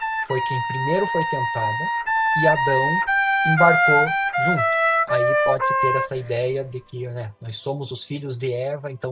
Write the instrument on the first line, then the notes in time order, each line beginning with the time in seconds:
trumpet
0.00 A5
0.28 A#5
2.05 A5
2.55 A#5
3.06 G5
3.56 F5
4.06 G5
4.32 F5
4.56 E5
5.08 D5
5.60 C5